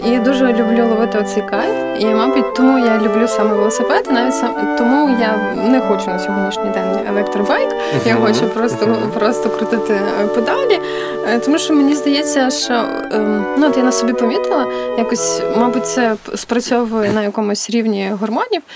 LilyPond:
<<
  \new Staff \with { instrumentName = "clarinet" } { \time 4/4 \tempo 4 = 119 d''2. c''4 | e''4 f''4 e''4 d''4 | e''4 fis''4 g''4 e''4 | fis''4 e''4 d''2~ |
d''4 cis''4 d''2~ | d''1~ | d''4 g''4 fis''4 e''4 | dis''2 e''2 | }
  \new Staff \with { instrumentName = "saxophone" } { \time 4/4 g'1 | c''4. d''4 c''8 b'4 | a'2 b'4 a'4~ | a'4. g'8 fis'4 g'4 |
a'1~ | a'1~ | a'2~ a'8 b'8 cis''4 | b'1 | }
  \new Staff \with { instrumentName = "horn" } { \time 4/4 b2. e'4 | g'4 a'8 gis'4 a'4 g'8 | fis'8 e'8 d'2 cis'4 | d'4 cis'4 d'4. e'8 |
fis'4 e'4 fis'2~ | fis'1~ | fis'4 e'4 fis'2~ | fis'4. gis'16 a'16 gis'2 | }
  \new Staff \with { instrumentName = "bassoon" } { \time 4/4 g2. c4 | c'8 b8 a2 b4 | cis'4 d'4 g4 a8 g8 | fis8 g8 a4 b4 ais4 |
a2 d2~ | d1 | d'4 cis'4 d'4 ais4 | b4 b,4 e2 | }
>>